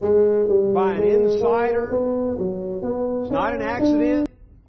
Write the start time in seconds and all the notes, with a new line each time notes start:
0.01 G#3
0.48 G3
0.96 G#3
1.40 A#3
1.90 B3
2.38 F#3
2.82 B3
3.30 C#4
3.79 D4